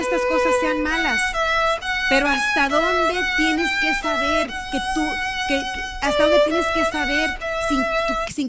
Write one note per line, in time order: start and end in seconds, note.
0.00 0.89 B4
0.90 1.33 F#5
1.33 1.78 E5
1.81 2.24 F#5
2.24 2.69 G#5
2.69 3.13 E5
3.13 3.57 F#5
3.57 4.02 G5
4.02 4.47 E5
4.48 6.05 F#5
6.05 6.49 D5
6.50 6.91 E5
6.91 7.36 F#5
7.40 8.28 E5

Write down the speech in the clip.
estas cosas sean malas, pero hasta dónde tienes que saber que tú, que, hasta dónde tienes que saber sin, sin